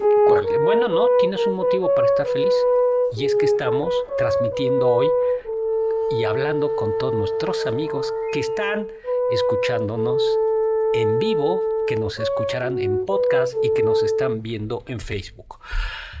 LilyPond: \new Staff \with { instrumentName = "horn" } { \time 4/4 \tempo 4 = 133 gis'4 ais'4 b'4 ais'8 b'8 | cis''4 b'2 gis'4 | a'8 b'8 cis''4 b'2 | a'1~ |
a'1 | b'2 a'2~ | a'2. cis''4 | fis'4 b'4 a'2 | }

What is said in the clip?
¿Cuál? Bueno, no, tienes un motivo para estar feliz. Y es que estamos transmitiendo hoy y hablando con todos nuestros amigos que están escuchándonos en vivo, que nos escucharán en podcast y que nos están viendo en Facebook.